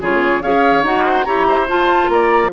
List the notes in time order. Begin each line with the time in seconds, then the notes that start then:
0.00 C#3 F4 G#4 C#5
0.42 C#4 G#4 C#5 F5
0.83 D#4 F#4 F#5
1.05 C5
1.24 E4 G4 C#5 A#5
1.47 C5
1.68 F4 A5
2.09 A#3 D5 A#5